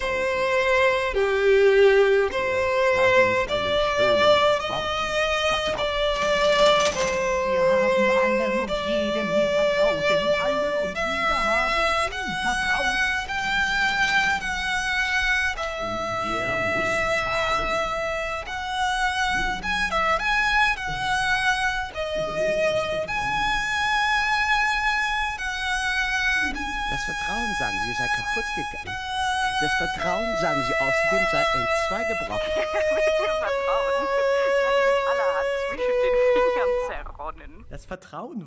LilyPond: \new Staff \with { instrumentName = "violin" } { \time 4/4 \tempo 4 = 52 c''4 g'4 c''4 d''4 | dis''4 d''4 c''4. d''8~ | d''4. e''4 fis''4 g''8~ | g''8 fis''4 e''2~ e''8 |
fis''4 gis''16 e''16 gis''8 fis''4 dis''4 | gis''2 fis''4 gis''4~ | gis''4 fis''4 e''2 | dis''4 cis''2 b'4 | }